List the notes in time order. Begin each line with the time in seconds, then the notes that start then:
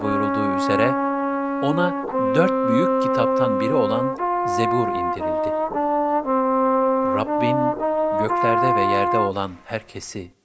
0.00 C#4
2.11 C4
4.17 F4
5.19 D#4
5.73 D4
6.24 C4
7.25 D4
7.79 D#4
8.28 F4